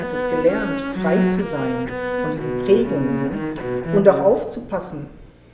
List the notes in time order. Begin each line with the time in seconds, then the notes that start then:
0.00 B3
0.47 C#4
0.95 F#3
1.39 A#3
1.89 B3
2.38 B2
2.84 C#3
3.32 D#3
3.60 B2
3.84 E3
4.05 C#3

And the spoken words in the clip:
hat das gelernt, frei zu sein von diesen Prägungen. Ne? Und auch aufzupassen,